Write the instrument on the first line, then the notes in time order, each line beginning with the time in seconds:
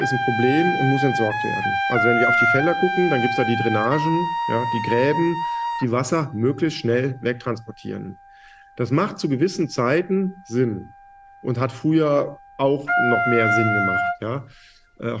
trumpet
0.00 G5
1.30 G#5
1.62 G5
1.94 F5
2.58 G5
3.90 A#5
5.85 G5
12.87 F5